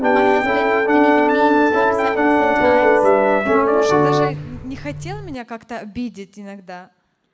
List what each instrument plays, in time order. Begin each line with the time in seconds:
0.00 tuba B3, trombone D4, horn G4, trumpet G5
0.43 tuba C#4, trombone E4, horn A4
0.85 trombone D4, tuba D4, trumpet F#5
1.29 trumpet A5
1.72 tuba C#4, trombone E4
1.97 trumpet G5
2.15 trombone D4, tuba D4, trumpet F#5
2.37 tuba C#4
2.60 tuba B3, horn B4
2.81 tuba A3
3.02 tuba G3, trumpet E5
3.45 tuba A3, trombone C#4, horn A4
3.66 trumpet D5
3.89 tuba D3, trombone F#4